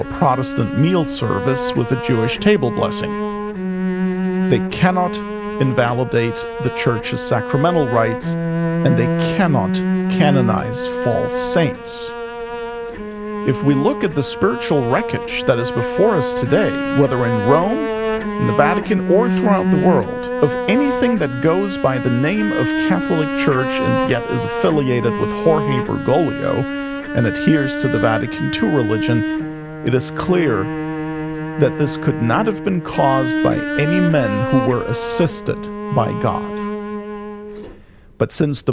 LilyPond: \new Staff \with { instrumentName = "cello" } { \time 4/4 \tempo 4 = 51 cis'4 b8 ais8 gis4 fis4 | gis4 ais4 b4 e4 | fis4 b4 ais4 gis4 | ais4 b4 cis'8 b8 a8 gis8 |
fis4 b4 cis'4 dis'8 cis'8 | c'8 ais8 gis4 cis'4 d'4 | dis'4 dis2. | dis'8 d'8 c'8 ais8 gis2 | }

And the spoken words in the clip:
a Protestant meal service with a Jewish table blessing. They cannot invalidate the Church's sacramental rites and they cannot canonize false saints. If we look at the spiritual wreckage that is before us today, whether in Rome, in the Vatican, or throughout the world, of anything that goes by the name of Catholic Church and yet is affiliated with Jorge Bergoglio and adheres to the Vatican II religion, it is clear that this could not have been caused by any men who were assisted by God. But since the